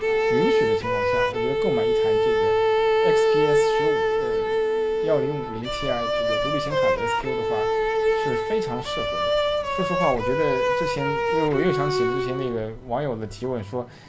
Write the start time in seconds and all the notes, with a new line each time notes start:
0.00 A4
0.82 B4
1.33 A4
5.64 D5
6.70 C5
6.96 A#4
7.24 A4
8.84 D5
9.63 C#5
10.19 B4
10.97 A#4
11.52 F#4